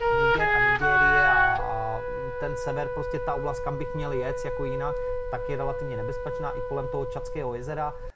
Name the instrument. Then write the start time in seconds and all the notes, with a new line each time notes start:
oboe
0.00 A#4
0.38 G#4
0.80 F#4
1.58 B4